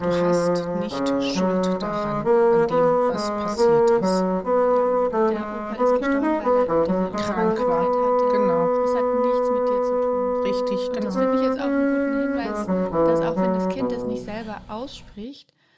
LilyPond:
\new Staff \with { instrumentName = "bassoon" } { \time 4/4 \tempo 4 = 135 f2 cis4 fis4 | gis4 ais4 b4 gis4 | ais4 fis4 b4. a8 | gis4 b8 cis'8 dis'8 b8 e8 fis8 |
gis8 a8 b2.~ | b1~ | b4 c'4 cis'2 | gis8 fis8 e4 fis4 b,4 | }